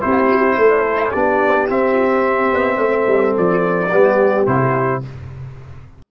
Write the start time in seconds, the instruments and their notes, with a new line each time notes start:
0.00 tuba C4, trombone E4, horn G4, trumpet C5
0.56 tuba A3, horn A4
1.10 tuba B3, trombone D4, horn G4, trumpet D5
1.67 trombone C4, tuba C4, trumpet E5
2.52 tuba B3
2.77 tuba A3, horn A4
3.06 tuba G3
3.37 tuba F3, trumpet D5
3.90 tuba G3, trombone B3, horn G4
4.46 tuba C3, trombone E4, trumpet C5